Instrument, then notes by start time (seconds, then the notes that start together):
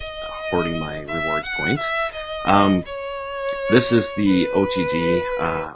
violin
0.00 D#5
1.08 E5
1.43 F#5
1.76 E5
2.11 D#5
2.85 C#5
4.25 B4